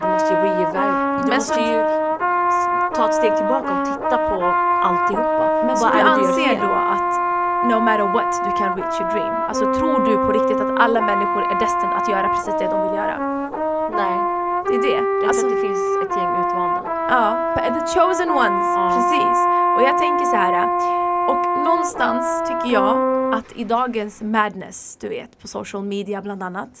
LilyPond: \new Staff \with { instrumentName = "trombone" } { \time 4/4 \tempo 4 = 82 dis'4 cis'4 dis'4 f'4 | dis'4 cis'8 dis'8 f'4 dis'4 | c'4 f'2. | e'4 c'2 f'4~ |
f'4 dis'4 cis'8 dis'8 f'4 | g'2 f'4 e'4~ | e'4 f'2.~ | f'2 e'4 c'4 | }